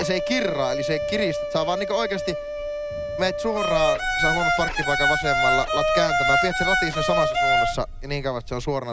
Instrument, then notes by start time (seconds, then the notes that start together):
violin
0.00 D5
3.56 D#5
3.98 F#5
4.39 F5
4.59 F#5
4.75 G#5
4.82 F#5
5.23 F5
5.67 D#5
6.08 F5
6.50 F#5
6.93 D#5
7.34 F5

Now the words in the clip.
Ja se ei kirraa, eli se ei kiristä. Sä vaan niinku oikeasti meet suoraan, sä huomaat parkkipaikan vasemmalla, lat kääntämään, pidät sen ratin siinä samassa suunnassa ja niin kauan, että se on suorana.